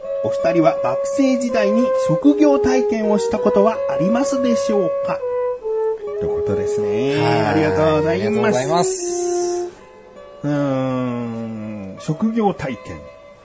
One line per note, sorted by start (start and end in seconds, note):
0.00 1.48 C#5
1.48 2.21 C5
2.21 2.96 G#4
3.00 3.34 A#4
3.34 3.71 B4
3.71 5.20 C#5
5.20 5.57 B4
5.61 5.98 A4
5.99 7.48 G#4
7.48 8.20 A#4
8.20 8.58 G#4
8.60 8.97 F#4
8.97 9.72 F4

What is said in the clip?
お二人は学生時代に職業体験をしたことはありますでしょうか？ということですね。ありがとうござありいます。がとうございます。うーん、職業体験。